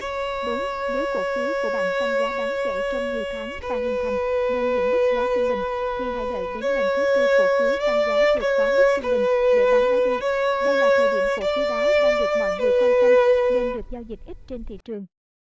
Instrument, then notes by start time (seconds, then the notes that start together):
violin
0.00 C#5
3.62 B4
6.61 C#5
7.80 D5
8.40 C#5
9.02 B4
10.20 C#5
11.41 D5
12.58 B4